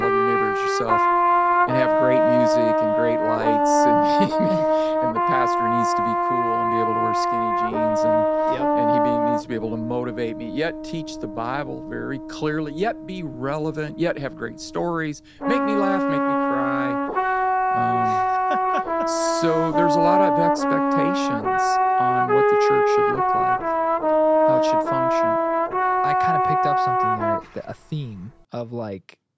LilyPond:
\new Staff \with { instrumentName = "trombone" } { \time 4/4 \tempo 4 = 70 g'4 f'4 dis'2 | d'4 dis'4 f'2~ | f'4 dis'4 d'4 dis'4~ | dis'1~ |
dis'2 cis'2 | fis'2 e'4 d'4 | cis'4 fis'4 gis'4 fis'8 e'8 | dis'4 e'4 fis'4.~ fis'16 e'16 | }